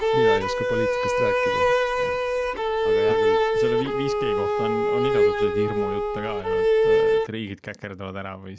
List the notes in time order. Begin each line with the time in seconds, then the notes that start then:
0.00 A4
0.41 B4
2.56 A4
3.86 G#4
6.42 A4